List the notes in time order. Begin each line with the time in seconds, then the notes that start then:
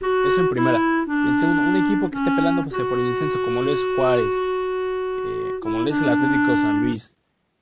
0.01 F#4
0.55 E4
1.06 D4
2.11 C#4
2.71 F#4
5.62 E4
5.88 D4